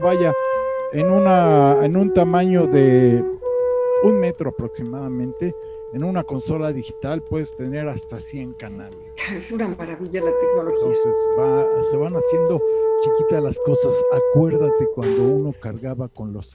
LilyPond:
\new Staff \with { instrumentName = "horn" } { \time 4/4 \tempo 4 = 124 c''2 cis''4 gis'4 | fis'2. b'4~ | b'4 a'2.~ | a'1~ |
a'1~ | a'4 b'4 a'2~ | a'4 b'4 a'2 | b'2 a'4 g'4 | }